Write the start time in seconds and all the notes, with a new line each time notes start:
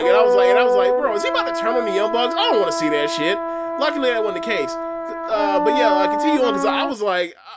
0.00 B3
1.05 E4
5.34 D4
6.39 C#4